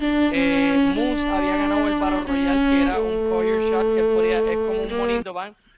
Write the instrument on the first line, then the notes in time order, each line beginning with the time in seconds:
viola
0.00 D4
0.32 C#4
0.95 D4
2.27 C#4
2.93 A3
4.90 A#3